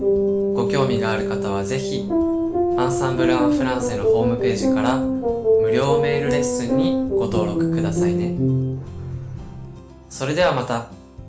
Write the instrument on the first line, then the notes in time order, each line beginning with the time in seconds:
tuba
0.00 G3
2.10 E4
2.54 F4
3.16 E4
3.36 D4
3.57 C4
3.79 B3
4.02 A3
4.19 B3
4.38 G3
4.62 C4
5.22 A#3
5.43 A3
5.87 A#3
6.25 B3
6.68 C4
7.10 G3
7.32 F3
7.52 E3
7.95 F3
8.37 C3